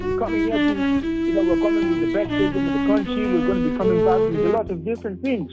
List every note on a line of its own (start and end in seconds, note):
0.00 0.24 F#4
0.27 0.51 E4
0.51 0.75 D4
0.75 1.01 C#4
1.03 2.29 E4
2.29 2.51 D4
2.51 3.02 C#4
3.06 3.80 B3
3.80 4.31 A3
4.33 4.58 G#3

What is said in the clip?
We're coming here to, you know, we're coming with the best stadium in the country. We're going to be coming back with a lot of different things.